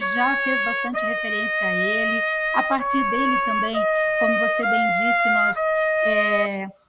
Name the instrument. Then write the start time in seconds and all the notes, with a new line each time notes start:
trumpet
0.00 C#5
0.93 D#5
2.78 C#5
3.73 D#5
4.62 F5
5.56 D#5